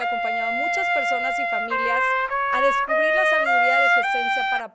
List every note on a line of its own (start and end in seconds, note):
0.00 1.70 F5
1.70 2.28 C5
2.29 2.86 C#5
2.87 3.45 D#5
3.45 4.03 F5
4.03 4.60 G5